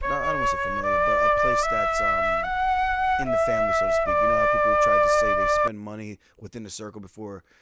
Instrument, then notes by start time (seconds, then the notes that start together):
flute
0.01 C#5
0.82 D5
1.62 E5
2.43 F#5
3.24 E5
4.05 D5